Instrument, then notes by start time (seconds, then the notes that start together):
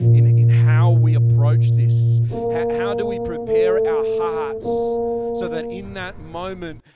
tuba
0.00 A#2
2.32 A#3
3.46 A3
4.64 A#3